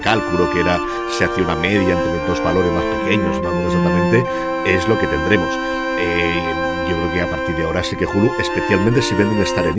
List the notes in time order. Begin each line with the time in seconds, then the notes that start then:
0.00 D4 F4 D5 A5
0.88 A#3 G5
1.70 C4 E4 C5
2.16 A#3 D4
2.57 A3 E4
3.00 G3
3.41 F3 F4 A5
4.24 C4 E4 G5
8.05 F4 A5
8.48 D#4
8.89 D4 A#4 A#5
9.32 C4 C5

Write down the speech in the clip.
cálculo, que era, se hacía una media entre los dos valores más pequeños, no acuerdo exactamente, es lo que tendremos. Eh, yo creo que a partir de ahora sí que Hulu, especialmente si venden estar en